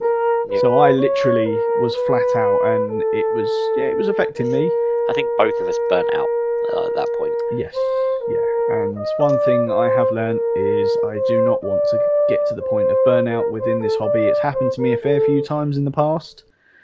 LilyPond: \new Staff \with { instrumentName = "horn" } { \time 4/4 \tempo 4 = 124 ais'4 b'4 cis''4 ais'4 | b'2 a'2~ | a'4 ais'2.~ | ais'1 |
c''4 ais'4. dis''8 d''4 | c''4 ais'2 c''4 | d''2 c''4. ais'8 | c''8 a'8 d''4 c''8 ais'8 a'4 | }